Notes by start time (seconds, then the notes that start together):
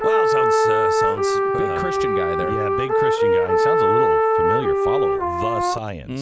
0.00 A4
1.16 G4
2.88 A4
3.17 A#4
3.48 A4
4.62 G4
5.19 F4